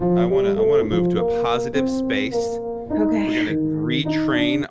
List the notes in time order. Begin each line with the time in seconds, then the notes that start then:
0.00 F3
0.29 G3
0.55 A3
0.91 F3
1.16 A#3
1.73 C4
2.31 A#3
2.90 D#4
3.46 D#3
4.05 D#4
4.32 D4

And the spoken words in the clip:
I want to I want to move to a positive space. okay We're gonna retrain